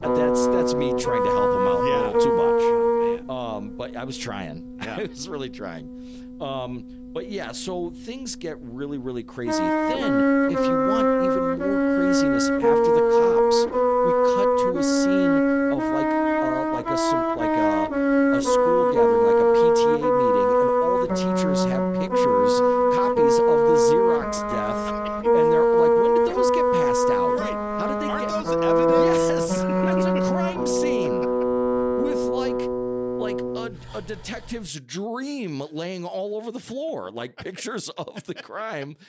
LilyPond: \new Staff \with { instrumentName = "bassoon" } { \time 4/4 \tempo 4 = 57 b,4 b4 ais4 b4~ | b1~ | b4 dis'8 cis'8 c'4 cis'4 | ais4 b4 cis'4 dis'4 |
e'8 dis'8 cis'8 b8 ais4 b4 | fis4 b4 ais4 gis4 | ais4 b4 gis4 e4 | fis4 b,2. | }